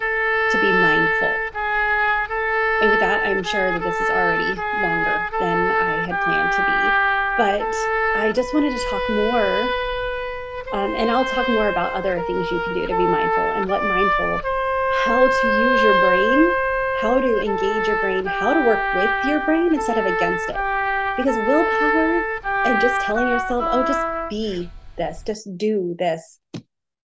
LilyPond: \new Staff \with { instrumentName = "oboe" } { \time 4/4 \tempo 4 = 79 a'2 gis'4 a'4~ | a'8 gis'8 a'4 gis'4 a'4 | g'2 a'4 b'4~ | b'2 c''2 |
ais'4 a'4 d''4 c''4~ | c''2. a'4 | g'2 a'4 g'4 | a'4. g'4 fis'8 e'4 | }